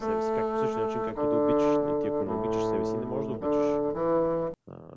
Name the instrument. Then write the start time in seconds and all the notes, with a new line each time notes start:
bassoon
0.00 A3
1.15 D3
2.24 A2
3.40 D3
3.93 E3